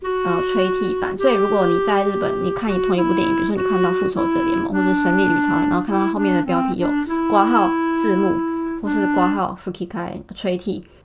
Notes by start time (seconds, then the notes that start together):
0.02 F#4
1.17 G4
2.66 F#4
2.94 E4
3.54 F#4
4.13 E4
4.70 D4
5.87 E4
6.15 D4
6.44 C4
6.78 D4
7.06 E4
8.82 D4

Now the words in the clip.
呃吹替版。所以如果你在日本，你看同一部电影，比如说你看到《复仇者联盟》或者《神力女超人》，然后看到它后面的标题有挂号字幕 或是挂号 “fukikai” 吹替。